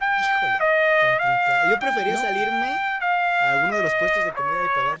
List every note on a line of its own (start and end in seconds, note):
0.00 0.59 G5
0.59 1.19 D#5
1.19 1.79 F5
1.80 3.00 G5
3.00 3.71 F5
3.71 4.31 D#5
4.36 4.96 C#5